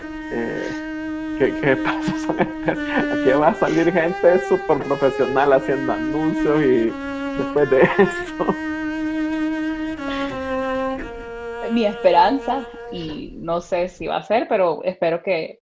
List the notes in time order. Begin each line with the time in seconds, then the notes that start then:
0.00 D#4
2.75 D4
3.41 G4
4.81 G#4
5.50 D#4
6.88 C#4
7.58 F4
8.25 D#4
9.97 C#4
10.29 C4
11.01 A#3